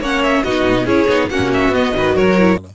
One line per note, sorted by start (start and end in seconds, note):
0.00 0.43 A#3
0.00 0.45 C#4
0.00 0.43 C#5
0.00 0.23 F#5
0.23 0.43 E5
0.43 0.85 B3
0.43 0.87 D#4
0.43 0.85 F#4
0.43 0.86 D#5
0.85 1.06 C#4
0.85 1.08 E4
0.85 1.28 G#4
0.85 1.29 C#5
1.08 1.30 B3
1.08 1.29 D#4
1.29 1.68 A#3
1.29 1.73 C#4
1.29 1.94 F#4
1.29 1.50 F#5
1.53 1.74 E5
1.68 1.90 B3
1.68 1.94 B3
1.68 2.16 D#5
1.94 2.16 D#3
1.94 2.37 F#4
1.94 2.15 B4
2.15 2.58 F#3
2.15 2.58 A#4
2.15 2.58 C#5
2.37 2.58 E4